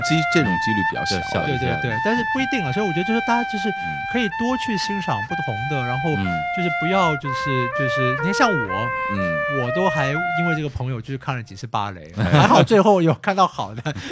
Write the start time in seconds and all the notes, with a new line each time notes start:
0.00 F5
0.44 A5
0.94 G5
1.90 A5
2.37 G5
4.31 A5
5.29 G5
6.24 F5
7.24 C5
7.71 D5
8.18 A#4
8.68 C5
9.16 D5
9.64 D#5
10.13 F5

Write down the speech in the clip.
机这种几率比较小对小对对对，但是不一定啊，所以我觉得就是大家就是嗯。可以多去欣赏不同的，然后嗯。就是不要就是就是你看像我，嗯，我都还因为这个朋友就是看了几次芭蕾，还好最后有看到好的，